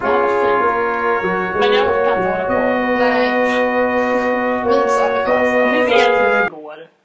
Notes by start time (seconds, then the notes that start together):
0.00 C#4 F4 G#4 C#5
0.60 A#3 A#4
1.22 F#3 F#4
1.53 G#3 B4
1.85 A#3 C#5
2.17 F#3
2.47 B3 D#5
2.80 B4
4.62 A#3 C#5
5.25 B3 B4 D#5
5.87 A#3 G#4 F5
6.15 G#3